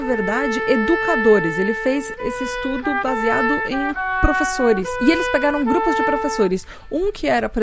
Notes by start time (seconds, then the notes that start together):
0.00 A4
2.17 B4
2.83 G4
3.05 A4
3.71 G4
3.94 F#4
4.83 B4
5.65 A4